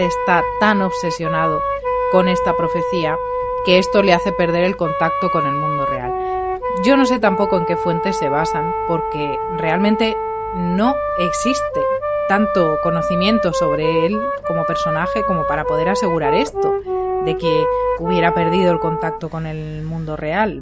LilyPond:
\new Staff \with { instrumentName = "saxophone" } { \time 4/4 \tempo 4 = 100 b'2 cis''4 b'4~ | b'1 | cis''2 fis'4 b'4 | a'1~ |
a'2 d''4. c''8 | d''2~ d''8 c''8 b'8 cis''8 | d''4 cis''4 b'4 a'8 g'8 | fis'4 b'4 a'2 | }